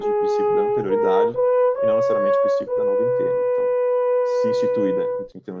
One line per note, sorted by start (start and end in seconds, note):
0.00 0.87 G#4
0.87 1.32 A#4
1.34 1.75 B4
1.75 2.63 C#5
2.66 5.31 B4